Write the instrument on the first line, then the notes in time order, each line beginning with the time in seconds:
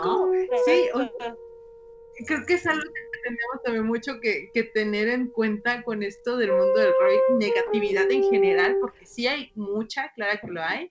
horn
0.00 F#4
0.48 B4
0.95 A#4
6.46 C5
7.46 A#4
7.67 G#4
7.95 G4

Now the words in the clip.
¿no? Sí, o sea, creo que es algo que tenemos también mucho que, que tener en cuenta con esto del mundo del rol, negatividad en general, porque sí hay mucha, claro que lo hay,